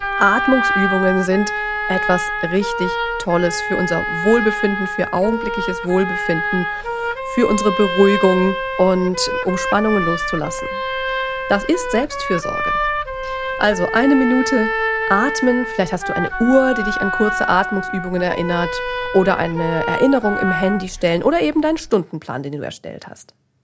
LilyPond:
\new Staff \with { instrumentName = "oboe" } { \time 4/4 \tempo 4 = 92 g'2 gis'2 | ais'4 gis'2. | ais'4 gis'4. ais'8 c''4~ | c''2 b'8 c''8 d''4 |
c''2 b'8 cis''8 d''4 | c''4 a'2.~ | a'8 g'8 fis'2. | b'2 ais'4 fis'4 | }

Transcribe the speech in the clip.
Atmungsübungen sind etwas richtig Tolles für unser Wohlbefinden, für augenblickliches Wohlbefinden, für unsere Beruhigung und um Spannungen loszulassen. Das ist Selbstfürsorge. Also eine Minute atmen, vielleicht hast du eine Uhr, die dich an kurze Atmungsübungen erinnert oder eine Erinnerung im Handy stellen oder eben deinen Stundenplan, den du erstellt hast.